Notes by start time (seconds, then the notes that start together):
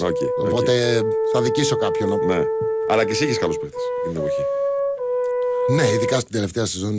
0.00 B4
0.81 A4
3.72 B4
4.16 C#5
4.97 B4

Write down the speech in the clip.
Οκ, Οπότε θα αδικήσω κάποιον. Ναι. Αλλά και εσύ έχεις καλούς παίχτες εκείνη την εποχή. Ναι, ειδικά στην τελευταία σεζόν.